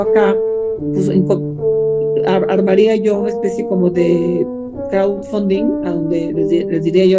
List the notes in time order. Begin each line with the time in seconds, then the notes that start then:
0.01 A3
0.78 D3
1.58 A3
3.14 A#3
3.93 B3
4.74 C#4
5.54 D4
6.32 G3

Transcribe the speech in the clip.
acá, pues armaría yo una especie como de crowdfunding, a donde les, diría yo